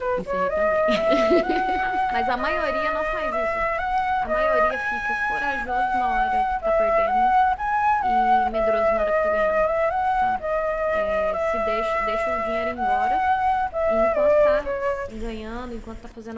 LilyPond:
\new Staff \with { instrumentName = "flute" } { \time 4/4 \tempo 4 = 127 b'8 cis''8 dis''4 e''4 fis''4~ | fis''4 dis''2 e''4 | fis''4 dis''4 gis''2 | fis''2 e''4 fis''4 |
gis''4 fis''4 e''4 dis''4~ | dis''8 e''8 fis''4 dis''2 | e''2. fis''4~ | fis''4 e''4 d''4 cis''4 | }